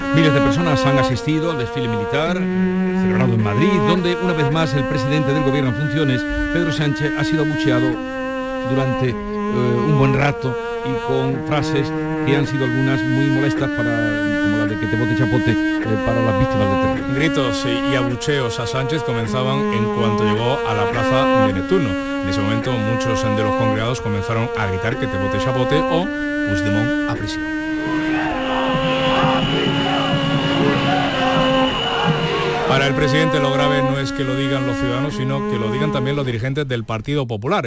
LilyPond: \new Staff \with { instrumentName = "cello" } { \time 4/4 \tempo 4 = 53 cis'8 c'8 ais4 fis4 gis8 ais8 | c'4 d'4 dis'4 c'4 | gis4 ais4 dis4 dis'4 | d'4 dis'4 c'4 cis'4 |
ais4 gis4 ais8 c'8 cis'4 | c'4 ais4 c'4 d'4 | dis'4 c'4 cis'4. c'8 | ais4 c'4 cis'4 gis4 | }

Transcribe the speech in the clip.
Miles de personas han asistido al desfile militar eh, celebrado en Madrid, donde una vez más el presidente del gobierno en funciones, Pedro Sánchez, ha sido abucheado durante eh, un buen rato y con frases que han sido algunas muy molestas para como la de que te bote chapote eh, para las víctimas del terrorismo. Gritos y abucheos a Sánchez comenzaban en cuanto llegó a la plaza de Neptuno. En ese momento muchos de los congregados comenzaron a gritar que te bote chapote o Puigdemont a prisión. Para el presidente lo grave no es que lo digan los ciudadanos, sino que lo digan también los dirigentes del Partido Popular.